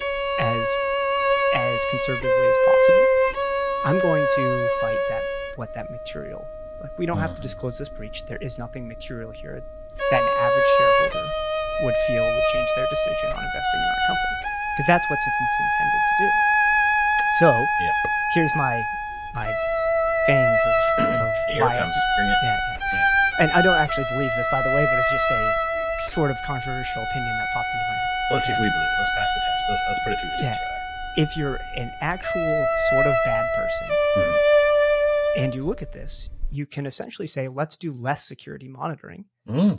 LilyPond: \new Staff \with { instrumentName = "violin" } { \time 4/4 \tempo 4 = 54 cis''2 c''4 cis''4~ | cis''4 dis''2.~ | dis''4 cis''4 dis''2 | fis''4 gis''2.~ |
gis''4. e''2 fis''8~ | fis''8 g''8 fis''8 e''2 fis''8~ | fis''1~ | fis''4 e''4. d''4. | }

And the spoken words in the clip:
as as conservatively as possible, I'm going to fight that what that material. Like we don't have to Mhm. disclose this breach. There is nothing material here that an average shareholder would feel would change their decision on investing in our company because that's what it's intended to do. So Yep. here's my my fangs of of Here why it comes. Bring it. yeah, yeah, Yeah. And I don't actually believe this, by the way, but it's just a sort of controversial opinion that popped into my head. Well, let's see if we believe it. Let's pass the test. Let's, let's put it through the test, rather. If you're an actual sort of bad person Mhm. and you look at this, you can essentially say, let's do less security monitoring Mm,